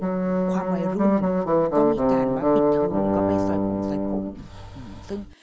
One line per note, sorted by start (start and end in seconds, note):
0.00 0.96 F#3
0.97 1.20 G3
1.20 1.44 F#3
1.45 1.69 E3
1.70 1.94 D3
1.95 2.40 C3
2.40 2.88 D3
2.89 4.33 G2